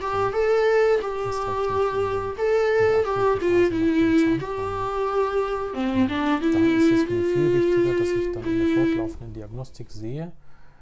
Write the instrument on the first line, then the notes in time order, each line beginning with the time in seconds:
viola
0.00 G4
0.32 A4
1.01 G4
2.37 A4
3.04 G4
3.41 F4
3.71 E4
4.40 G4
5.73 C4
6.08 D4
6.40 E4
7.06 F4
8.44 E4